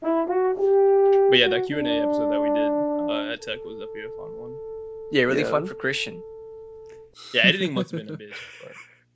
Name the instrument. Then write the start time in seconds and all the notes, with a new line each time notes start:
horn
0.02 E4
0.28 F#4
0.57 G4
1.42 F#4
1.70 D4
3.38 A4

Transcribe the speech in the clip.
But yeah, that Q and A episode that we did uh, at Tech was definitely a fun one. Yeah, really Yeah. fun for Christian. Yeah, editing must have been a bitch, but